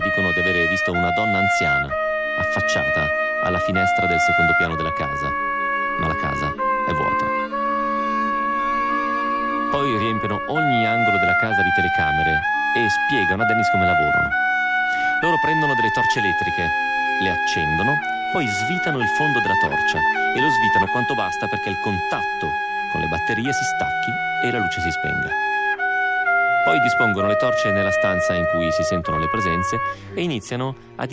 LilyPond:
\new Staff \with { instrumentName = "trumpet" } { \time 4/4 \tempo 4 = 64 dis''4 f''4 dis''2 | f''4 cis''2 c''4 | cis''2.~ cis''16 f''8.~ | f''16 g''4 gis''4 f''4 fis''8.~ |
fis''16 a''4 gis''2 fis''8.~ | fis''16 gis''8 a''16 gis''16 a''16 fis''16 a''8 gis''4.~ gis''16~ | gis''4 fis''2 gis''8 fis''8 | f''4 dis''2 cis''4 | }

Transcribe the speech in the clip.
dicono di avere visto una donna anziana affacciata alla finestra del secondo piano della casa, ma la casa è vuota. Poi riempiono ogni angolo della casa di telecamere e spiegano a Dennis come lavorano. Loro prendono delle torce elettriche, le accendono, poi svitano il fondo della torcia e lo svitano quanto basta perché il contatto con le batterie si stacchi e la luce si spenga. Poi dispongono le torce nella stanza in cui si sentono le presenze e iniziano ad